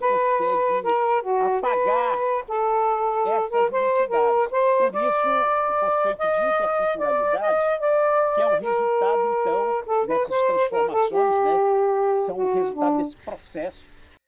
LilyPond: \new Staff \with { instrumentName = "saxophone" } { \time 4/4 \tempo 4 = 146 b'2 ais'4 fis'4 | b'2 a'2~ | a'8 ais'8 c''4 ais'4 c''4 | d''2. dis''4~ |
dis''4 d''4 dis''4 d''4~ | d''4 ais'2. | a'8 b'8 c''4 ais'8 a'8 g'4~ | g'2 fis'4 d'4 | }